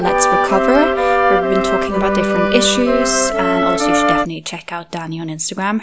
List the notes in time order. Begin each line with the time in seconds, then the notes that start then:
0.00 B3 G4 D5 G5
0.48 C4 C5 E5
0.95 B3 D5 F5
1.41 C4 C5 E5
1.89 G3 B4 D5
2.84 C4 C5 E5
3.30 C#4 A4 E5
3.78 D4 D5 F5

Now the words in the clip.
Let's Recover, where we've been talking about different issues. And also, you should definitely check out Danie on Instagram.